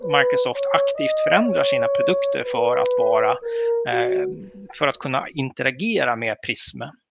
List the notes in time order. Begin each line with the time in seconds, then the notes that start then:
0.00 B4
0.52 C#5
0.94 D#5
1.43 C#5
2.42 B4
3.41 A#4
3.89 F#4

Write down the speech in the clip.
Microsoft aktivt förändrar sina produkter för att, vara, eh, för att kunna interagera med Prism.